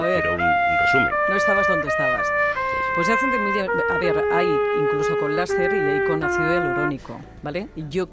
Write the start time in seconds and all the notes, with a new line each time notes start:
0.00 D#5
0.38 F5
1.10 D5
1.86 D#5
2.17 D5
2.55 C5
3.67 A#4
4.02 G#4
5.48 G4
6.21 F4